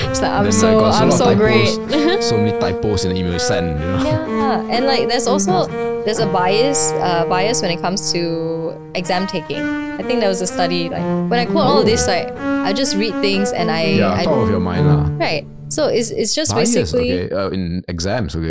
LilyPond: \new Staff \with { instrumentName = "double bass" } { \time 4/4 \tempo 4 = 126 c'4 a4 f8 g8 a4 | ais2. b4 | c'4 a4 ais4 g8 dis8 | ais4 dis2.~ |
dis2. dis'4 | d'4 ais4 c'4 f4 | g8 a8 b4 cis'4 d'8 cis'8 | b8 a8 g4 a4 d4 | }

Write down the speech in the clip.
It's like I'm Then, uh, so got so I'm so great. so many typos in the email send, you know. yeah, and like there's also there's a bias uh bias when it comes to exam taking. I think there was a study like when I quote all this, Oh. like I just read things and I, yeah, I top of your mind lah. right. So it's it's just Bias, basically okay, uh, in exams, okay.